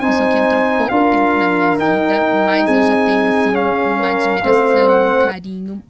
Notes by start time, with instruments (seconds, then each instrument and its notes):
0.00 tuba C4, trombone D#4, horn C5, trumpet G#5
0.88 tuba D4, trombone F4, horn A#4, trumpet F5
1.78 tuba D#4, trombone D#4, trumpet G5
2.64 tuba C4, horn G#4, trumpet G#5
3.51 tuba C#4, trombone C#4, trumpet F5
3.99 horn A#4
4.42 tuba A3, trombone C4, horn C5
4.87 trumpet F#5